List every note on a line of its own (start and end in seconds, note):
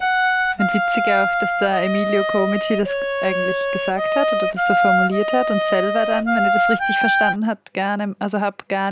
0.00 0.57 F#5
0.57 1.71 F5
1.71 2.84 D#5
2.85 3.96 C#5
3.96 4.52 D#5
4.56 5.10 F5
5.10 6.23 D#5
6.25 6.78 F5
6.78 7.35 G5